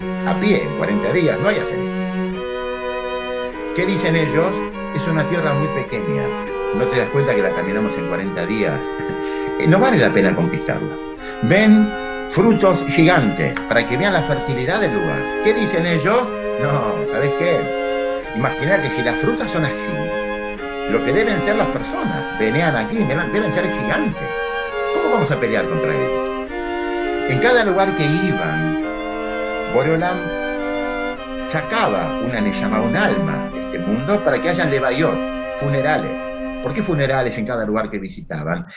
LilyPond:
<<
  \new Staff \with { instrumentName = "violin" } { \time 4/4 \tempo 4 = 51 cis''2 dis''4 b'4 | cis''4 b'2 ais'4~ | ais'4. fis''4 f''4 fis''8~ | fis''8 gis''4 dis''4 f''4 g''8~ |
g''8 gis''4 f''4 g''4 gis''8~ | gis''8 g''8 f''8 dis''4 f''4 g''8~ | g''8 f''4 g''8 f''8 dis''4 d''8~ | d''8 dis''2.~ dis''8 | }
  \new Staff \with { instrumentName = "violin" } { \time 4/4 ais'2 b'4 dis'4 | ais'4 gis'8 g'8 gis'4 g'4~ | g'4. gis'2 ais'8~ | ais'8 gis'4 c''4 cis''8 c''8 ais'8~ |
ais'8 c''4 gis'4 ais'4 c''8~ | c''8 cis''4 c''4 ais'8 gis'8 g'8~ | g'8 c''4 g'2~ g'8~ | g'1 | }
  \new Staff \with { instrumentName = "viola" } { \time 4/4 fis'2. gis'4 | dis'1~ | dis'2~ dis'8 cis'4.~ | cis'8 dis'4 gis'2 dis'8~ |
dis'4. cis'2 dis'8~ | dis'8 ais'8 gis'8 g'4 f'4 dis'8~ | dis'4. d'4 c'4 b8 | c'16 b16 c'2.~ c'8 | }
  \new Staff \with { instrumentName = "cello" } { \time 4/4 fis8 gis8 ais8 fis8 b4 ais8 gis8 | g4 gis8 ais8 b8 cis'8 dis'4~ | dis'4. c'4 cis'4 ais8~ | ais8 c'4 gis4 cis'4 dis'8~ |
dis'8 gis4 cis'8 c'8 ais4 gis8~ | gis8 ais4 c'4 d'4 dis'8~ | dis'8 a4 b4 c'4 g8~ | g8 c'2.~ c'8 | }
>>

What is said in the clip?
a pie en 40 días, no hay hacer esto. ¿Qué dicen ellos? Es una tierra muy pequeña no te das cuenta que la caminamos en 40 días, eh, no vale la pena conquistarla. Ven frutos gigantes para que vean la fertilidad del lugar. ¿Qué dicen ellos? No, ¿sabes qué? Imaginar que si las frutas son así, lo que deben ser las personas, venían aquí, deben ser gigantes. ¿Cómo vamos a pelear contra ellos? En cada lugar que iban, Boreolam sacaba una Neshama, un alma de este mundo para que hayan levayot, funerales. ¿Por qué funerales en cada lugar que visitaban?